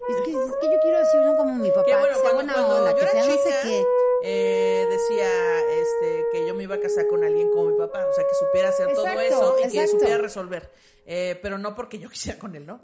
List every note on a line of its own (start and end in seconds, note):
0.00 0.30 B4
0.33 0.48 C5
0.49 0.61 C#5
0.61 1.52 D#5
1.56 2.13 C#5
2.13 2.43 C5
2.47 3.66 C#5
3.66 4.24 B4
4.24 6.66 A#4
6.69 7.89 G#4
7.89 9.10 C#5
9.12 9.70 C5
9.70 10.31 G#4